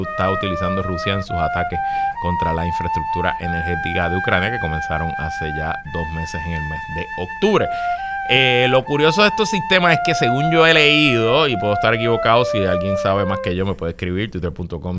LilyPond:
\new Staff \with { instrumentName = "flute" } { \time 4/4 \tempo 4 = 141 dis''4 d''4 dis''4 f''4 | g''4 ais''4 a''2 | g''1~ | g''4.~ g''16 a''2~ a''16~ |
a''4.~ a''16 f''4 g''4~ g''16~ | g''8. a''2~ a''16 f''4~ | f''4 e''2 f''4 | e''4 d''2 c''4 | }